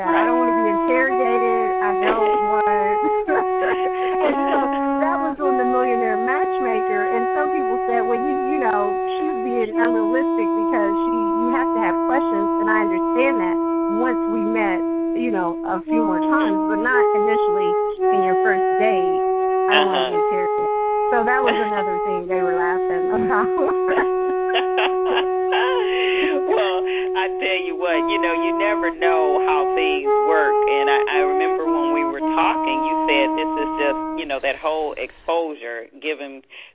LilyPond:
\new Staff \with { instrumentName = "saxophone" } { \time 4/4 \tempo 4 = 56 e'4 fis'4 gis'4 fis'4 | cis'4 fis'2.~ | fis'4 e'2.~ | e'2~ e'8. dis'4 gis'16~ |
gis'8. fis'2 gis'4~ gis'16~ | gis'8. fis'2.~ fis'16~ | fis'2 e'4 fis'4 | gis'4 fis'8 e'8 dis'2 | }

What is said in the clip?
right. I don't want to be interrogated. I don't want. and so that was on the Millionaire Matchmaker, and some people said, "Well, you you know, she's being unrealistic because she you have to have questions," and I understand that once we met, you know, a few more Mm-hmm. times, but not initially in your first date. I don't uh-huh. want to be interrogated. So that was another thing they were laughing about. well, I tell you what, you know, you never know how things work. And I, I remember when we were talking, you said this is just, you know, that whole exposure, giving